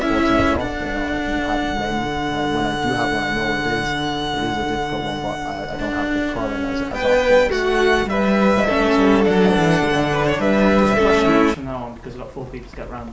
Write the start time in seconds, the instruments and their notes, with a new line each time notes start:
0.00 cello C#4, viola E4, violin A4 E5
0.59 viola D4, cello D4, violin F#5
1.77 cello D3
5.79 cello D4
6.36 cello C#4
6.91 cello B3, violin B4 G5
7.49 cello A3, violin F#4 F#5
8.06 cello G3, violin B4 E5
8.66 cello A3, viola C#4, violin A4
8.96 cello G3
9.24 cello F#3, viola D4, violin F#5
9.56 cello E3
9.81 cello D3
10.12 violin B4
10.26 violin C#5
10.38 cello G3, violin B4 E5
10.95 cello A3, viola C#4, violin A4
11.26 violin E4